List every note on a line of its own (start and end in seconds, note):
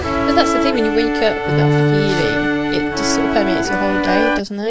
0.00 0.72 C#4
0.00 0.73 E4
0.00 3.66 A4
0.00 0.74 E5
0.72 1.46 D4
0.72 2.91 D4
0.72 4.03 F#5
1.46 2.20 D3
2.23 2.91 D4
2.91 3.64 C#4
2.91 3.65 E4
3.66 4.40 B3
3.66 4.40 D4
3.66 4.39 B4
4.04 4.40 G5